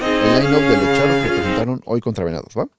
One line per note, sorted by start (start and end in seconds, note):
0.00 0.41 C4
0.00 0.41 D#4
0.00 1.64 G#4
0.00 0.41 D#5
0.41 0.82 C#4
0.41 1.23 C#4
0.41 1.64 F5
0.82 1.23 C#3
1.25 1.43 C#4
1.25 1.43 F4
1.43 1.63 C4
1.43 1.63 D#4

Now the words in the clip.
el line-up de los charros que presentaron hoy contra Venados, ¿va?